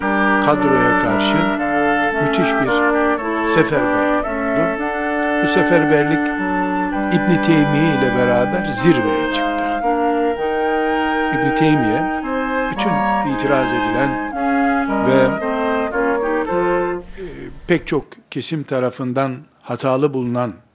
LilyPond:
<<
  \new Staff \with { instrumentName = "flute" } { \time 4/4 \tempo 4 = 113 ais'4 d''4 e''4 f''4 | e''4 d''4 cis''4 d''4 | e''4 fis''2. | a''4 g''2.~ |
g''4. f''2 g''8~ | g''2. gis''4 | ais''4 gis''2 f''4 | dis''2 cis''4 c''4 | }
  \new Staff \with { instrumentName = "oboe" } { \time 4/4 g'4 a'4 ais'4 a'4~ | a'8 g'8 f'8 g'8 a'4 g'4 | a'1~ | a'4 b'2.~ |
b'8 c''2 ais'4.~ | ais'2. c''4 | cis''4 c''2 gis'4 | ais'4 c''4 f'8 g'8 a'4 | }
  \new Staff \with { instrumentName = "clarinet" } { \time 4/4 d'1 | cis'4 d'4 e'4 d'4 | a4 d'2.~ | d'1~ |
d'8 dis'2 d'4 dis'8~ | dis'1 | ais4 dis'2 cis'4~ | cis'4 c'4 cis'8 dis'8 f'4 | }
  \new Staff \with { instrumentName = "bassoon" } { \time 4/4 g4 fis4 g4 d4 | a4 ais4 a4 b4 | cis'4 d'2. | fis4 g2.~ |
g8 c'8 ais8 gis4 ais4 dis8~ | dis2 dis'4 c'4 | g4 gis2 cis'4 | g4 a4 ais4 f4 | }
>>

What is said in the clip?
kadroya karşı müthiş bir seferberliği oldu. Bu seferberlik İbn Teymiye ile beraber zirveye çıktı. İbn Teymiye bütün itiraz edilen ve e, pek çok kesim tarafından hatalı bulunan